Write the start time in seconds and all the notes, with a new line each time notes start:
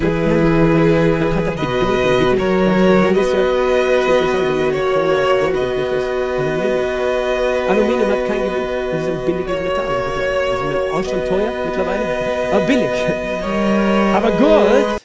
0.00 E3 E4 G#4 B4
1.56 B2 F#4 B4 D#5
2.38 F#3 A#4 C#5
3.13 B3 B4 D#5
4.72 A#3 C#5
5.51 B3 B4 D#5
9.47 A#3 C#5
11.04 B3 B4 D#5
13.41 G3 A#4 C#5
14.19 G#3 G#4 B4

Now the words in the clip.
Gott Herrlichkeit hat, dann hat er Bedeutung, Gewicht. Weißt du, darum ist ja, ist interessant, darum ist eine Krone aus Gold und nicht aus Aluminium. Aluminium hat kein Gewicht und ist ein billiges Metall im Vergleich. Wir sind auch schon teuer mittlerweile, aber billig. Aber Gold,